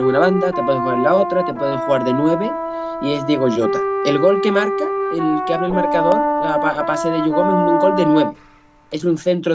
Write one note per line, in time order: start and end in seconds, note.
0.00 0.52 G4
0.52 1.55 F4
1.55 3.61 E4
3.61 5.17 G4
5.17 5.70 F#4
5.72 6.76 D4
6.79 7.29 E4
7.29 8.34 D4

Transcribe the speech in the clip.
en una banda, te puede jugar en la otra, te puede jugar de nueve, y es Diego Jota. El gol que marca, el que abre el marcador a, pase de Yu es un gol de nueve. Es un centro